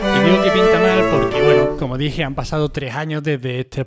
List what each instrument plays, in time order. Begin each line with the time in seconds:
0.00 cello G3, viola B4, violin D5 F#5
0.24 violin E5
0.44 cello A3, viola A4
0.87 cello A2, violin C#5
1.11 viola G4
1.30 cello D3, viola F#4, violin A4 D5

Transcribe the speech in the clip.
Y digo que pinta mal porque, bueno, como dije, han pasado tres años desde estos